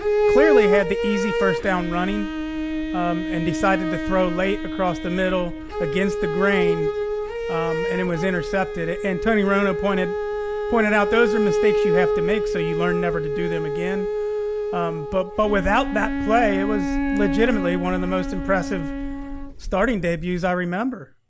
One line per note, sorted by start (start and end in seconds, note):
0.00 0.80 G#4
0.80 1.61 A#4
1.63 5.68 D#4
5.70 7.29 G#4
7.29 8.10 A#4
8.13 15.43 G#4
15.44 19.49 C#4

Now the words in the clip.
clearly had the easy first down running um, and decided to throw late across the middle against the grain, um, and it was intercepted. And Tony Romo pointed pointed out those are mistakes you have to make, so you learn never to do them again. Um, but but without that play, it was legitimately one of the most impressive starting debuts I remember.